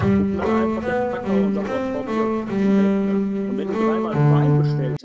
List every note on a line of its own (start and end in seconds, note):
0.00 0.42 G3
0.44 0.82 A3
0.82 1.24 B3
1.24 1.65 G3
1.67 2.07 C4
2.07 2.48 A3
2.48 3.72 G3
3.73 4.13 A3
4.13 4.96 D3